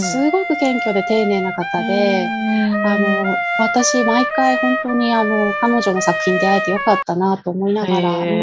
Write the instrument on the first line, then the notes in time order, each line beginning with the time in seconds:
trumpet
0.01 F5
1.60 G5
2.71 D#5
3.24 F5
3.78 D5
4.30 D#5
4.87 D5
5.95 D#5
6.76 C#5